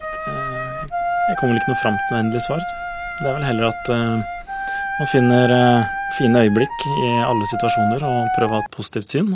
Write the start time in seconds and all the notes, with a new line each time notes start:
0.00 D#5
0.90 F5
1.34 G5
2.22 F5
4.46 G5
6.45 G#5
6.68 A#5
7.51 F5
7.99 F#5
8.44 G#5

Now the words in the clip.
Eh, Jeg kommer vel ikke noe fram til noe endelig svar. Det er vel heller at eh, Man finner eh, fine øyeblikk i alle situasjoner og prøver å ha et positivt syn,